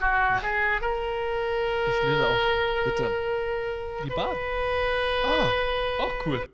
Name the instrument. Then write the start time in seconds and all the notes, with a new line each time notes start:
oboe
0.00 F#4
0.42 G#4
0.81 A#4
4.09 B4